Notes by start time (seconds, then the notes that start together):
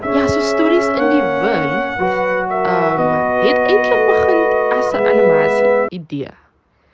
0.00 C#4 G#4 E5
0.94 A#3 C#5 F#5
1.96 F#3 F#4 B4
2.49 A#4 E5
2.94 B3 B4 D#5
3.93 A3
4.91 G#3 B3 E5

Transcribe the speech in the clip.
Ja, so Stories in die Wind ehm um, het eintlik begin as 'n animasie idee.